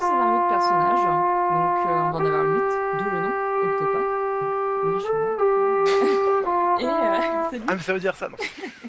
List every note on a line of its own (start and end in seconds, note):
0.00 2.14 F4
2.18 5.03 G4
5.03 5.38 A4
5.38 6.45 G4
6.45 6.81 F4
6.81 7.53 E4